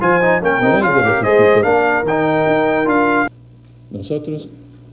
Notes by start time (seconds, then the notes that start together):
0.00 F3 F4 C5 G#5
0.21 D#4
0.41 A#3 C#4 A#4 G5
0.61 C4 D#4
0.80 C#4 F4 G#4 F5
1.04 G4 A#4
1.23 G#3 G#4 C5 D#5
1.62 A#3 D4 A#4 F5
2.03 D#3 G5
2.09 D#4
2.46 D#4
2.85 D4 F4 F5